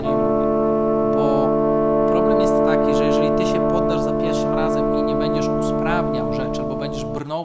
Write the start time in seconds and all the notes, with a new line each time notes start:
0.00 D3 A3 F4 D5